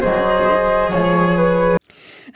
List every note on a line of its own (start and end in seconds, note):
0.00 0.92 F#3
0.00 1.77 G#4
0.00 0.90 C5
0.00 0.91 D#5
0.90 1.77 F3
0.90 1.35 C#5
0.90 1.77 C#5
1.36 1.77 B4